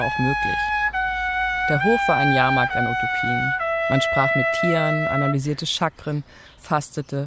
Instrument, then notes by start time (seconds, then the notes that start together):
trumpet
0.00 G#5
0.92 F#5
1.79 G5
2.69 F#5
3.59 E5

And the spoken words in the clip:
auch möglich. Der Hof war ein Jahrmarkt an Utopien. Man sprach mit Tieren, analysierte Chakren, fastete,